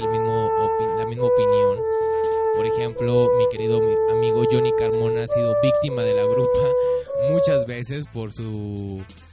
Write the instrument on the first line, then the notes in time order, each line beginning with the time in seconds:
horn
0.00 A4
1.17 B4
1.75 A4
2.95 B4
3.55 A4
5.28 D5
5.87 B4
7.06 C#5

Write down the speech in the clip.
el mismo la misma opinión. Por ejemplo, mi querido amigo Johnny Carmona ha sido víctima de la grupa muchas veces por su